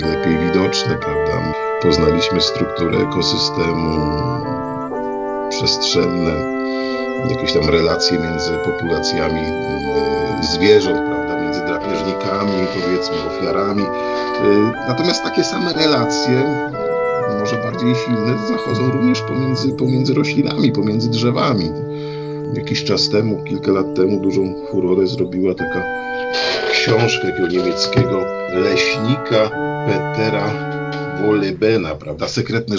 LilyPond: <<
  \new Staff \with { instrumentName = "trumpet" } { \time 4/4 \tempo 4 = 61 g''4 e''2 d''4~ | d''2 e''2 | fis''4 g''2 fis''4 | e''2 d''4 g''4 |
fis''4 e''8 d''8 cis''2 | fis''1~ | fis''2 g''4 fis''4 | e''2 fis''2 | }
  \new Staff \with { instrumentName = "horn" } { \time 4/4 d''2 cis''4 a'4~ | a'4 g'2. | a'4 g'4 a'2 | b'4 a'8 g'8 fis'4 e'4 |
a'4 b'4 a'2~ | a'1~ | a'2 b'4 fis'4 | b'4 a'2. | }
  \new Staff \with { instrumentName = "trombone" } { \time 4/4 ais'4 a'4. g'8 f'4~ | f'8 e'8 d'4 c'2~ | c'4 d'4 a4 d'4~ | d'4 cis'4 d'4 e'4 |
d'4 b4 e'2 | d'1~ | d'1~ | d'4 cis'4 d'4 cis'4 | }
  \new Staff \with { instrumentName = "tuba" } { \time 4/4 g4 a2 d4 | d'8 c'8 b4 c'4 b4 | a4 b4 cis'4 d'4 | g4 a4 b4 cis'4 |
d'4 gis4 a4 a,4 | d1 | d'4 cis'4 b4 a4 | g4 a4 d2 | }
>>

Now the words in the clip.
lepiej widoczne, prawda? Poznaliśmy strukturę ekosystemu, przestrzenne jakieś tam relacje między populacjami y, zwierząt, prawda, między drapieżnikami, powiedzmy, ofiarami. Y, natomiast takie same relacje, może bardziej silne, zachodzą również pomiędzy, pomiędzy roślinami, pomiędzy drzewami. Jakiś czas temu, kilka lat temu, dużą furorę zrobiła taka książka takiego niemieckiego leśnika Petera Wolebena, prawda? Sekretne